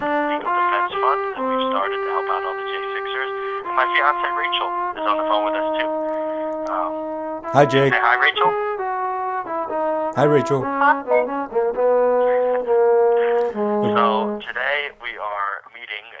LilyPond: \new Staff \with { instrumentName = "trombone" } { \time 4/4 \tempo 4 = 133 d'4 f'4 g'4 c'4 | g'1 | f'2. dis'4~ | dis'1~ |
dis'8 e'4 fis'4 gis'4 fis'8~ | fis'4 e'8 dis'4 e'4 cis'8~ | cis'8 b8 cis'8 ais8 b2 | ais2 gis2 | }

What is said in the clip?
Legal Defense Fund that we've started to help out all the J6ers. And my fiance, Rachel, is on the phone with us, too. Um, Hi, Jake. Say hi, Rachel. Hi, Rachel. Hi. So today we are meeting